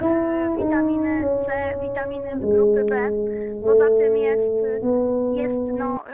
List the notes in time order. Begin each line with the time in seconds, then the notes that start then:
0.00 E4
0.59 D#4
1.19 C#4
2.42 G#3
3.62 A3
4.82 B3